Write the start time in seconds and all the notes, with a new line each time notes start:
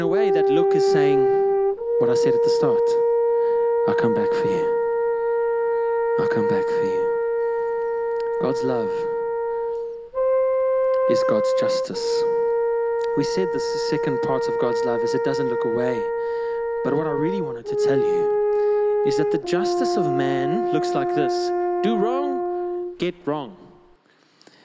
0.00 G4
1.77 A#4
10.13 C5
11.92 A#4
17.64 G#4
19.43 F4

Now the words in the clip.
a way, that look is saying what I said at the start I'll come back for you. I'll come back for you. God's love is God's justice. We said the second part of God's love is it doesn't look away. But what I really wanted to tell you is that the justice of man looks like this do wrong, get wrong.